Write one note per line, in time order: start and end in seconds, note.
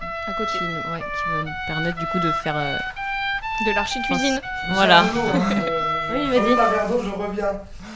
0.00 0.98 E5
0.99 1.45 D5
1.45 1.94 F#5
1.96 2.43 E5
2.43 2.92 F#5
2.96 3.41 G5
3.41 3.90 A5
3.90 4.39 G5
4.42 4.89 F#5
4.89 5.14 G5
5.14 5.39 F#5
5.40 6.34 E5
6.34 6.84 D5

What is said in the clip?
à côté. Qui, ouais, qui va nous permettre du coup de faire. De l'archi-cuisine. Voilà. hein, euh, je- Oui, je vas-y. je reviens.